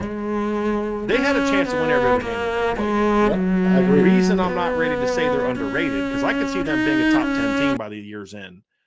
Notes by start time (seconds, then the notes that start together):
0.00 G#3
1.12 C#4
1.65 B3
2.21 A#3
2.76 G#3
3.31 F#3
4.46 B3
5.56 C#4
6.66 D#4
7.21 C#4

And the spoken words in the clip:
them. They had a chance to win every other game that they played in. Yep. I The reason I'm not ready to say they're underrated because I could see them being a top ten team by the year's end.